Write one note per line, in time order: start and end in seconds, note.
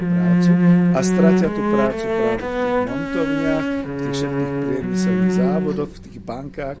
0.00 0.95 F3
0.95 1.44 F#3
1.45 1.90 G#3
1.90 2.39 A3
2.40 2.87 B3
2.87 3.84 C#4
3.84 4.81 C#3
4.82 5.78 F#3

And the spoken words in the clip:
prácu a stratia tú prácu práve v tých montovniach, v tých všetkých priemyselných závodoch, v tých bankách,